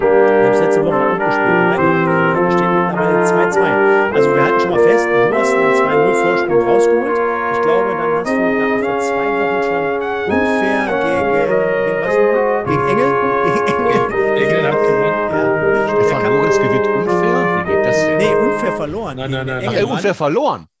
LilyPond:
<<
  \new Staff \with { instrumentName = "trumpet" } { \time 4/4 \tempo 4 = 102 g'4. a'8 ais'4 c''8 ais'8 | a'4 f'4 ais'4 c''4 | d''4 e''4 f''4 cis''4~ | cis''2 dis''4 f''4~ |
f''4 fis''8 gis''4 fis''8 f''8 dis''8~ | dis''4. cis''2~ cis''8 | dis''4 c''4 ais'4 c''4~ | c''4 d''4 dis''4 c''4 | }
  \new Staff \with { instrumentName = "horn" } { \time 4/4 d'2 g'2 | f'4 a'4 g'4 f'4~ | f'4 g'4 f'2 | ais'2 gis'2~ |
gis'2~ gis'8 cis''4.~ | cis''8 c''4 gis'2~ gis'8 | ais'4. gis'8 g'8 ais'8 gis'4~ | gis'2 ais'4. gis'8 | }
  \new Staff \with { instrumentName = "trombone" } { \time 4/4 ais4. c'8 d'4 c'4~ | c'4 dis'4 d'4 c'4 | ais4 c'2 ais4 | f'2 dis'4 cis'4~ |
cis'4. dis'4 cis'4 ais'8~ | ais'8 gis'8 fis'8 f'2~ f'8 | dis'1~ | dis'4 f'4 dis'2 | }
  \new Staff \with { instrumentName = "tuba" } { \time 4/4 g2~ g8 f8 e4 | f2 g4 a4 | ais2 a4 ais4~ | ais2 c'4 cis'4~ |
cis'4. c'4 ais8 gis8 fis8~ | fis8 gis4 cis4 cis'4 ais8 | g4 gis4 dis8 g8 gis4 | g4 f4 g8 dis8 gis4 | }
>>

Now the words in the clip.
Wir haben es letzte Woche auch gespielt in deiner Abwesenheit. Es steht mittlerweile 2-2. Also wir halten schon mal fest, du hast einen 2-0-Vorsprung rausgeholt. Ich glaube, dann hast du da vor zwei Wochen schon unfair gegen, wen war es nochmal? Gegen Engel? Gegen Engel. Engel hat gewonnen. Ja. Stefan Lorenz gewinnt unfair? Wie geht das denn? Nee, unfair verloren. Nein, nein, nein. Ach, äh, unfair verloren.